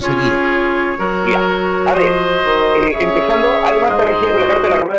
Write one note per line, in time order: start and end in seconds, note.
0.00 0.95 C#4
0.00 0.97 F4
0.00 0.98 G#4
0.00 1.93 C#5
0.97 1.94 F#3
0.97 2.91 F#4
0.97 1.94 A#4
1.93 2.42 F3
1.93 2.90 C5
1.93 2.90 D#5
2.44 2.92 D#3
2.90 3.87 C#3
2.90 4.36 G#4
2.90 3.87 C#5
2.90 3.88 E5
3.87 4.82 G#2
3.87 4.82 C5
3.87 4.82 D#5
4.36 4.82 F#4